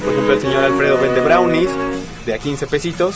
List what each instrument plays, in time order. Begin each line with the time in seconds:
0.00 cello G#3, viola D#4, clarinet G#4, flute B4
0.41 cello A#3, viola C#4, clarinet F#4, flute C#5
0.81 cello B3, viola B3, flute D#5
1.62 cello A#3, viola C#4, flute C#5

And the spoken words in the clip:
Por ejemplo, el señor Alfredo vende brownies de a 15 pesitos.